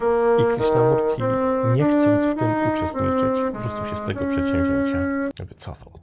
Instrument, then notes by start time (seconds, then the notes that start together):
bassoon
0.00 A#3
0.57 D#3
1.19 C4
1.78 D4
2.36 D#4
2.93 C4
3.53 G#3
4.14 C#4